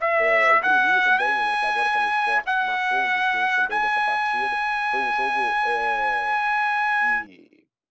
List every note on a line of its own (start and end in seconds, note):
0.00 0.62 E5
0.62 1.18 F#5
1.18 2.42 G#5
2.46 3.69 F#5
3.69 7.25 G#5